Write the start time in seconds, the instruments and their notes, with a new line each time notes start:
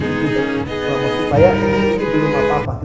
0.00 cello G#3, viola B3, violin D#4 G#4
0.33 cello A#3, viola C#4
0.66 cello B3, viola D#4, violin G#4 D#5
1.33 cello G3, violin A#4
1.97 cello G#3, violin G#4 B4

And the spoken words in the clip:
gitu ya. Nah, maksud saya ini ini belum apa-apa,